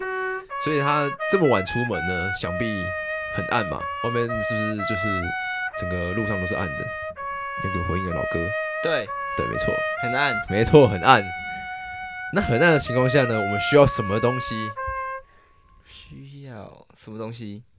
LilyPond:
\new Staff \with { instrumentName = "trumpet" } { \time 4/4 \tempo 4 = 126 fis'4 cis''4. dis''8 e''8 gis''8 | fis''4 dis''2. | cis''4 dis''4 e''4 fis''4 | dis''2. cis''4~ |
cis''4 dis''2 cis''4 | dis''4 f''4 fis''2~ | fis''2 f''4 dis''4 | f''4 cis''2 c''4 | }